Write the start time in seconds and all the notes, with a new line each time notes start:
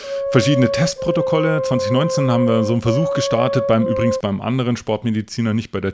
0.00 C#5
0.96 C5
2.82 C#5
3.77 C5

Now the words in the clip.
verschiedene Testprotokolle. 2019 haben wir so einen Versuch gestartet, beim übrigens beim anderen Sportmediziner, nicht bei der